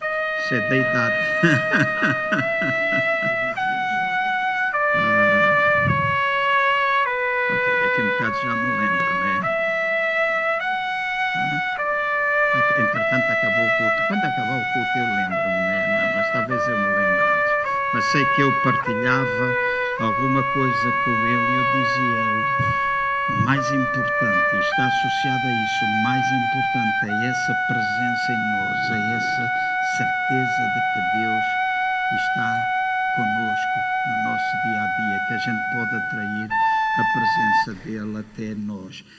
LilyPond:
\new Staff \with { instrumentName = "trumpet" } { \time 4/4 \tempo 4 = 51 dis''2 e''4 fis''4 | d''4 cis''4 b'4 cis''4 | e''4 fis''4 d''4 e''4 | fis''4 e''4 d''4 cis''4 |
b'4 cis''2. | d''4 g''2 fis''4~ | fis''1~ | fis''2. a''4 | }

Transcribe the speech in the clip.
Isso é da idade. ah, ok, daqui a um bocado já me lembro, né? Ah, entretanto, acabou o culto. Quando acabar o culto, eu lembro-me, né? Não, mas talvez eu me lembre antes. Mas sei que eu partilhava alguma coisa com ele e eu dizia mais importante, e está associado a isso, o mais importante é essa presença em nós, é essa certeza de que Deus está conosco no nosso dia a dia, que a gente pode atrair a presença dele até nós.